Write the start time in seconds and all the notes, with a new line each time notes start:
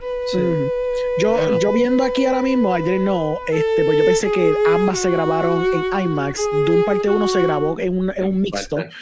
0.00 B4
3.51 A4
4.24 G#4
4.93 F#4
6.36 G#4
7.06 F#4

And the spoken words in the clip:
Ujú. Yo, Bueno. yo viendo aquí ahora mismo, I didn't know, este, pues yo pensé que ambas se grabaron en IMAX. Dune parte 1 se grabó en un, en un mixto.